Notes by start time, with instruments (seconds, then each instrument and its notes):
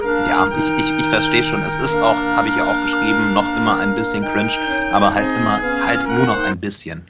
0.00 tuba A#3, clarinet D4, oboe A#4 F5
0.49 tuba D#3, clarinet D#4, oboe G5
1.88 tuba A#3, clarinet D4, oboe F5
4.21 tuba D#4, clarinet D#4, oboe G5
4.67 tuba C#4
5.13 tuba C4, oboe G#4 D#5
5.60 tuba B3, clarinet C#4, oboe F5
6.04 tuba A#3, oboe A#4 F#5
6.31 clarinet D#4, oboe C5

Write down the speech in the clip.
ja, ich, ich, ich verstehe schon. Es ist auch, habe ich ja auch geschrieben, noch immer ein bisschen cringe, aber halt immer, halt nur noch ein bisschen.